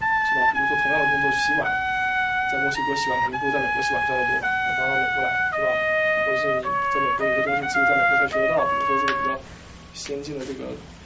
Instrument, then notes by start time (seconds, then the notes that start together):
trumpet
0.00 A5
0.54 G#5
1.63 F#5
2.74 A#5
3.32 G#5
4.42 F#5
5.52 D#5
6.63 C#5
7.19 D#5
7.46 F5
7.62 F#5
7.74 F5
8.31 D#5
8.57 C#5